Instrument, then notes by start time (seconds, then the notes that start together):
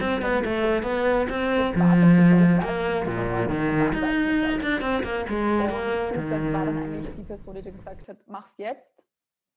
cello
0.00 C4
0.21 B3
0.45 A3
0.82 B3
1.29 C4
1.75 F3
2.62 A#3
3.06 A#2
3.48 D#3
3.93 D#4
4.62 D4
4.81 C4
5.03 A#3
5.29 G#3
5.69 A#3
6.16 D#3